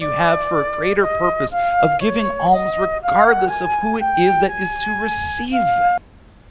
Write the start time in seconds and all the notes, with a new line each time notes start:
0.00 D5
0.99 D#5
1.50 F5
1.99 C#5
2.51 D#5
3.02 F5
3.26 F#5
3.47 G#5
4.00 G5
4.47 G#5
5.51 F5